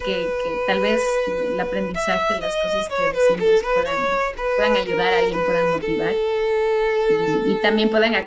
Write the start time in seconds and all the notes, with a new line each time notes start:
0.00 B4
1.94 E5
2.40 D#5
2.89 C#5
3.13 B4
3.39 A4
3.63 B4
3.85 C#5
4.37 B4
4.86 A#4
5.31 B4
5.81 A4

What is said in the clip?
que, tal vez el aprendizaje, las cosas que decimos puedan, puedan ayudar a alguien, puedan motivar y, también puedan a